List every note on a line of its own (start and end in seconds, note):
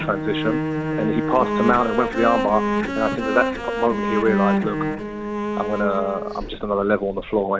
0.00 1.38 D#3
1.38 1.74 G#3
1.76 2.12 A#3
2.13 2.48 C4
2.48 2.84 G#3
2.86 3.19 C#4
3.19 3.54 C4
3.56 3.90 A#3
3.90 4.26 G#3
4.26 4.61 G3
4.63 4.97 D#3
4.97 6.40 G#3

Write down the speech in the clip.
transition, and he passed to Mount and went for the armbar. And I think that that's the moment he realised, look, I'm gonna, I'm just another level on the floor.